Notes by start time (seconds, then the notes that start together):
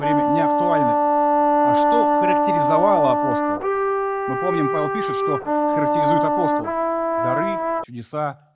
0.00 D4
3.61 G4
5.45 D4
6.63 E4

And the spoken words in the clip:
время не актуальны– а что характеризовало апостолов? Мы помним, Павел пишет, что характеризует апостолов. Дары, чудеса,